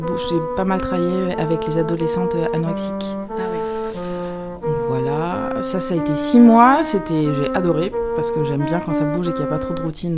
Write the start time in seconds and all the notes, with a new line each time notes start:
0.00 B3
0.66 C4
1.31 A3
1.97 A#3
2.63 G3
3.27 A3
3.93 F3
4.60 A#3
5.29 C4
5.94 D4
6.61 D#4
7.23 C4
7.91 A#3
8.57 D#4
8.87 D4
9.23 C4